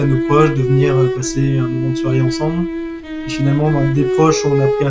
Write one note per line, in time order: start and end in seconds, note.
0.00 0.57 E4
0.57 1.18 F#4
1.21 3.03 E4
3.03 3.64 D#4
3.64 3.95 E4
3.95 4.25 F#4
4.25 4.86 G#4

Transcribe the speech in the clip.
à nos proches de venir passer un moment de soirée ensemble. Puis finalement, ben, des proches, on a pris un